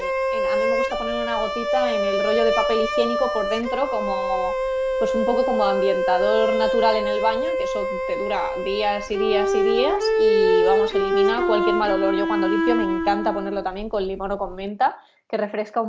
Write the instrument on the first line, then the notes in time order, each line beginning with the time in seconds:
violin
0.00 C5
0.90 D5
3.64 C5
9.13 G4
9.99 A4
10.93 G4
11.38 F4
11.86 E4